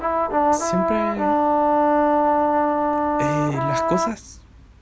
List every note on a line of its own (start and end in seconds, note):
0.00 0.29 E4
0.30 0.59 D4
0.59 1.17 E4
1.17 3.52 D4
3.53 4.11 E4